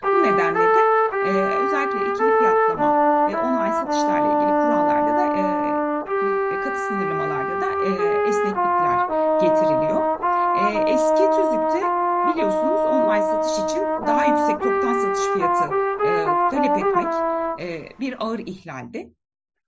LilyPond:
\new Staff \with { instrumentName = "trombone" } { \time 4/4 \tempo 4 = 109 g'4 a'4 g'2 | a'4 d'4 e'4 d'4~ | d'2. g'4~ | g'2~ g'8 gis'4 f'8~ |
f'8 dis'2 f'4 dis'8~ | dis'4. f'4 dis'4.~ | dis'4. d'4 g'4. | f'8 g'8 gis'8 f'8 d'8 g'16 f'16 e'4 | }